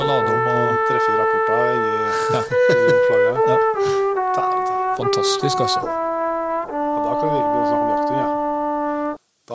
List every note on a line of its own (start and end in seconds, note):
0.00 2.48 A4
2.50 3.33 B4
3.34 3.75 A4
3.75 4.15 G4
4.15 4.98 F#4
5.02 5.41 G4
5.41 5.83 F#4
5.84 6.67 E4
6.69 9.17 D4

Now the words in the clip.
og la om, og- Tre-fire rapporter inni mellom slagene. Ja. Dæven, ta. Fantastisk, altså. Ja, da kan vi virkelig begynne å snakke om jakthund, ja. Da,